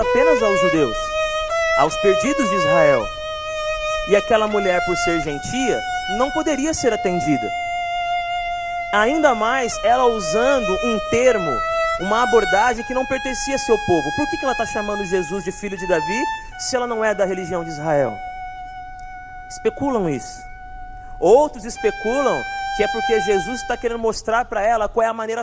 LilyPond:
\new Staff \with { instrumentName = "violin" } { \time 4/4 \tempo 4 = 80 b'8 cis''8 dis''4 e''8 dis''8 cis''4 | dis''2 f''4 fis''4~ | fis''4 f''2.~ | f''4 dis''2 e''4 |
fis''4 gis''2.~ | gis''4 a''4 fis''2~ | fis''1~ | fis''4 g''2. | }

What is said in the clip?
apenas aos judeus, aos perdidos de Israel. E aquela mulher, por ser gentia, não poderia ser atendida. Ainda mais ela usando um termo uma abordagem que não pertencia a seu povo. Por que, que ela está chamando Jesus de filho de Davi se ela não é da religião de Israel? Especulam isso. Outros especulam que é porque Jesus está querendo mostrar para ela qual é a maneira